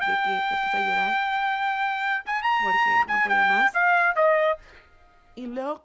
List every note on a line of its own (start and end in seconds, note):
0.00 2.23 G5
2.26 2.42 G#5
2.42 3.06 A#5
3.07 3.28 G#5
3.28 3.71 G5
3.74 4.15 F5
4.15 4.58 D#5